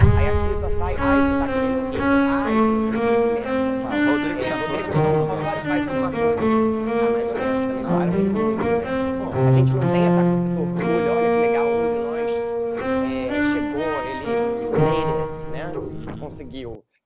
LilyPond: \new Staff \with { instrumentName = "double bass" } { \time 4/4 \tempo 4 = 122 gis2 cis'4 c'4 | cis'4 a4 ais4 c'4 | d'4 dis'4 dis4 dis'8 d'8 | c'8 ais8 a4 ais4 c'4 |
f8 g8 a8 ais8 c'4 c4 | f2 ais2~ | ais2 c'4 d'4 | dis'4 ais4 dis2 | }